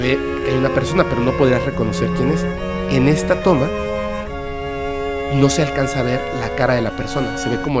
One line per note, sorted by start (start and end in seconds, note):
0.00 0.42 C#4
0.00 1.68 F4
0.00 0.86 G#4
0.00 2.57 C#5
0.42 0.85 C4
0.85 1.70 A#3
0.85 1.25 A#4
1.25 1.68 C5
1.70 2.56 F3
1.70 2.57 G#4
1.70 3.40 C#5
2.56 3.42 F#3
2.56 3.41 A#4
2.56 4.28 D#5
3.40 4.27 G#3
3.40 6.84 G#4
3.40 4.25 C5
4.25 5.99 C#4
4.25 7.68 C#5
4.25 6.86 F5
6.01 6.87 B3
6.86 7.69 A#3
6.86 7.69 C#4
6.86 7.69 F#5